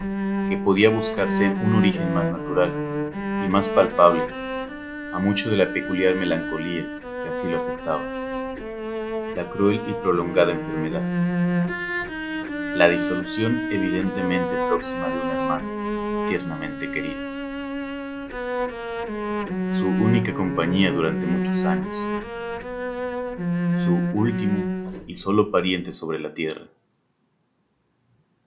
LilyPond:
\new Staff \with { instrumentName = "cello" } { \time 4/4 \tempo 4 = 77 g4 a8 g8 fis8 e8 d4 | g8 a8 b8 c'8 d'2~ | d'4 b4 c'4 a4 | ais4 dis4 f4 f'8 dis'8 |
d'4 dis'4 b4 c'4 | gis4 cis'2~ cis'8 b8 | ais8 gis8 fis4 cis4 fis4 | gis8 ais8 b4 f4 fis4 | }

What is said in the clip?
que podía buscarse un origen más natural y más palpable a mucho de la peculiar melancolía que así lo afectaba, la cruel y prolongada enfermedad, la disolución evidentemente próxima de una hermana, tiernamente querida. Su única compañía durante muchos años, su último y solo pariente sobre la tierra.